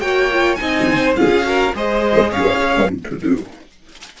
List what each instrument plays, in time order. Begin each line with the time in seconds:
0.00 cello A#3, viola F#4, violin C#5 G5
0.32 viola F4
0.55 cello C4, viola D#4, violin D#5 G#5
0.91 violin C5
1.16 cello C#4, viola F4, violin G#4 F5
1.42 viola F#4, violin A#4
1.74 cello G#3, viola G#4, violin C5 D#5
2.30 cello C#4, violin C#5 F5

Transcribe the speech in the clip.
Is this what you have come to do?